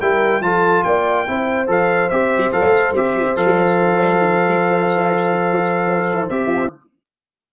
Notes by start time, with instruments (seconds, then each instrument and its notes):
0.00 tuba G3, trombone E4, horn A#4, trumpet G5
0.40 tuba F3, trombone F4, horn A4, trumpet A5
0.83 tuba A#3, horn D5, trumpet G5
1.26 tuba C4, trombone E4, horn C5
1.67 tuba F3, trombone A4, trumpet F5
2.09 tuba C4, trombone G4, trumpet E5
2.52 tuba F3, trombone A4, trumpet F5
2.62 tuba A3
2.95 tuba C4, trombone G4, trumpet E5
3.36 tuba F3, trombone A4, trumpet F5
6.29 tuba C4, trombone G4, trumpet E5